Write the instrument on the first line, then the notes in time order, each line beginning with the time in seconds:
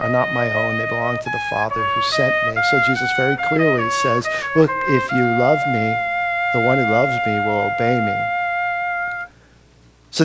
trumpet
0.00 D#5
1.24 G#5
1.69 C#5
2.11 D#5
2.55 F5
2.95 F#5
3.37 F5
3.59 D#5
3.78 C#5
4.23 D#5
4.41 C#5
4.67 C5
5.08 F5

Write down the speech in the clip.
are not my own, they belong to the Father who sent me. So Jesus very clearly says, Look, if you love me, the one who loves me will obey me. So